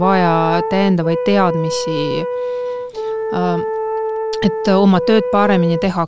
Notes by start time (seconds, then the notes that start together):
0.00 A4
1.01 B4
2.94 A4
4.93 B4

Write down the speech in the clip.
vaja täiendavaid teadmisi äh, et oma tööd paremini teha,